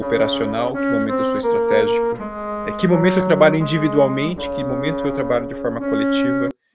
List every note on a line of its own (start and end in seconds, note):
0.00 0.71 C#3
0.72 1.08 C#4
1.08 1.42 C4
1.42 2.14 A#3
2.19 2.90 G#3
2.90 3.58 F#3
3.58 4.31 G#3
4.36 5.79 C#3
5.79 6.51 C#4